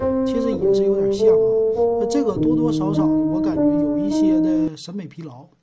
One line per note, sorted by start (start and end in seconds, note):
0.00 0.57 C4
0.60 1.18 G3
1.18 1.75 A3
1.75 2.34 A#3
2.36 2.94 D#3
2.94 3.52 D#4
3.56 4.10 D4
4.10 4.68 D#4